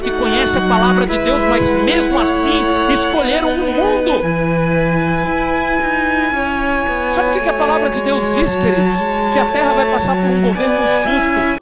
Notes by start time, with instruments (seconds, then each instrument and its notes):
0.00 cello A3, viola D#4, violin F#4 F#5
0.55 cello F#3
1.07 cello G#3, viola E4, violin B4 E5
1.62 violin F#5
2.10 cello A3, violin C#5
3.17 cello B3, viola D#4, violin B4
4.22 cello E3, viola E4, violin G#5
5.25 cello E4
5.81 cello D#4
6.31 cello C#4, violin C#5
6.87 cello B3
7.38 cello A3, viola F#4
7.94 cello G#3
8.45 cello F#3, violin A5
8.98 cello G#3
9.49 cello A3
10.01 cello F#3
10.54 cello B3, violin D5 G#5
11.04 cello C#4, viola E4, violin E5